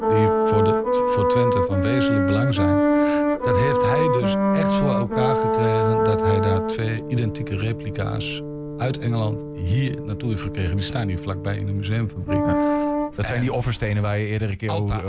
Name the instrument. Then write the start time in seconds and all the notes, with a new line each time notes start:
bassoon
0.00 A3
0.83 B3
1.69 C#4
2.54 D4
3.39 B3
4.20 G3
5.09 A3
6.75 D3
12.26 D4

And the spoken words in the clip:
die voor, de, voor Twente van wezenlijk belang zijn... dat heeft hij dus echt voor elkaar gekregen... dat hij daar twee identieke replica's uit Engeland hier naartoe heeft gekregen. Die staan hier vlakbij in de museumfabriek. Dat zijn die offerstenen waar je eerder een keer Alta, over...